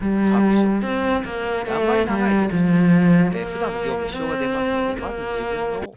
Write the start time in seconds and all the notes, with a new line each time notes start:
0.00 G3
0.81 C4
1.24 A#3
1.66 A3
2.08 G3
2.51 F3
3.31 A#3
4.12 C4
4.98 A#3